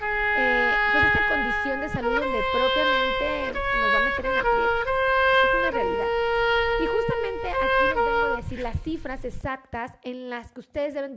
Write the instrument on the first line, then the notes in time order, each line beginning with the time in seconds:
oboe
0.00 G#4
2.01 A#4
2.20 C5
3.53 C#5
4.23 C5
4.43 A#4
4.85 C5
5.72 A#4
7.52 C5
7.95 A#4